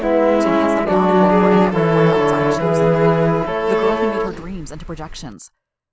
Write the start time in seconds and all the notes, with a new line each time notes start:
0.00 G#3 B3 E4 E5
0.42 C#4
0.86 F#3 D4 F#4 D5
1.29 G#4
1.71 E3 E4 A4 C#5
2.16 D3
2.56 E3 G#4 B4
3.45 A3 A4 C#5